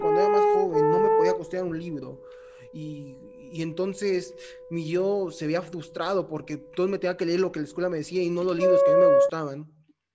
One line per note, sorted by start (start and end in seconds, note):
0.00 0.69 G#4
0.72 1.40 A4
1.40 8.55 B4
8.58 9.29 C#5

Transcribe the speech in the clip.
cuando era más joven, no me podía costear un libro, y, entonces mi yo se veía frustrado porque todo me tenía que leer lo que la escuela me decía y no los libros que a mí me gustaban.